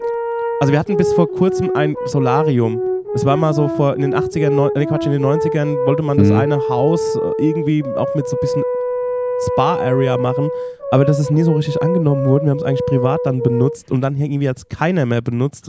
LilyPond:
\new Staff \with { instrumentName = "horn" } { \time 4/4 \tempo 4 = 139 ais'2 gis'4 fis'4~ | fis'8 b'8 ais'4 fis'4 gis'8 fis'8 | e'4 fis'4 gis'4 e'4 | a'4 b'4 a'2~ |
a'2 cis''4 b'4~ | b'1~ | b'4 cis''4 b'16 ais'8. b'4 | cis''4 b'2 ais'4 | }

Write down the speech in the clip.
Also wir hatten bis vor kurzem ein Solarium. Es war mal so vor in den 80ern, neun, äh, Quatsch, in den 90ern wollte man das Mhm. eine Haus äh, irgendwie auch mit so ein bisschen Spa-Area machen, aber das ist nie so richtig angenommen worden. Wir haben es eigentlich privat dann benutzt und dann irgendwie hat es keiner mehr benutzt